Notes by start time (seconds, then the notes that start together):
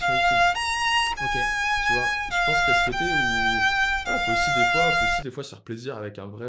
0.00 F5
0.55 A#5
1.17 G#5
2.30 F5
2.92 G5
4.05 F5